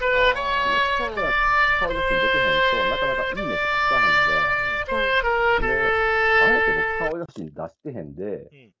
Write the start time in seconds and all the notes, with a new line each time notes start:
0.00 B4
0.34 C#5
1.16 D5
1.88 C5
3.35 D5
4.87 C5
5.23 A#4
5.60 A4